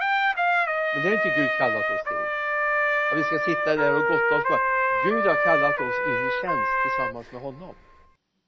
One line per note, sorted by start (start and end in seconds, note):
0.00 0.34 G5
0.36 0.66 F5
0.66 2.03 D#5
2.05 3.76 D5
3.76 4.44 A#4
4.44 5.10 C5
5.10 5.77 D5
5.77 6.45 B4
6.47 7.15 C5